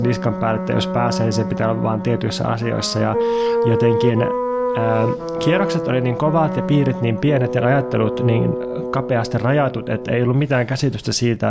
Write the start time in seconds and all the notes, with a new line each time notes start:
0.00 F#3
2.60 G#3
3.11 A#3
4.13 B3
5.17 E3
6.23 F#3
7.23 B2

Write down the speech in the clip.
niskan päälle, että jos pääsee, niin se pitää olla vain tietyissä asioissa. Ja jotenkin kierrokset oli niin kovat ja piirit niin pienet ja ajattelut niin kapeasti rajatut, että ei ollut mitään käsitystä siitä,